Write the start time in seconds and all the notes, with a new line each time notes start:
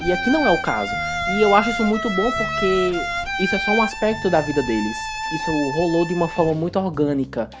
0.00 G5
0.65 F5
1.92 E5
2.92 F5
3.25 G5
3.90 A5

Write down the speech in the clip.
E aqui não é o caso. E eu acho isso muito bom porque isso é só um aspecto da vida deles. Isso rolou de uma forma muito orgânica.